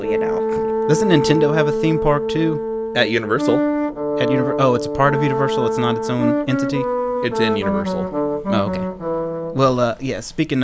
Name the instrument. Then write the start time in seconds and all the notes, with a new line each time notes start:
bassoon
0.00 A3
3.35 D4
3.94 D3
5.02 A3
6.17 D4
6.45 C#4
6.71 B3
7.30 A3
7.60 G3
7.83 F#3
8.10 D3
8.44 G3
8.65 F#3
8.98 E3